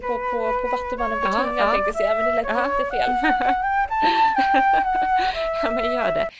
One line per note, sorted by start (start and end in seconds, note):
0.01 0.97 B4
0.97 1.43 C#5
1.43 1.92 D5
1.94 2.42 E5
2.42 2.90 C#5
2.90 3.62 F#5
3.62 3.87 G5
3.89 4.35 A5
4.35 4.83 G5
4.83 5.32 F#5
5.33 6.29 E5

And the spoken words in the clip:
på, på, på vattumannen på Ja, tungan ja. tänkte jag säga, men det lät Ja. jättefel. ja, men gör det.